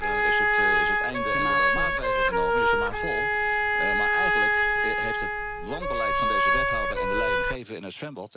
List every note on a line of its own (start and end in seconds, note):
0.00 1.13 G#4
1.13 2.00 C#5
2.02 2.31 C5
2.31 2.89 A#4
2.91 5.80 G#4
5.80 6.95 C#5
6.95 7.53 B4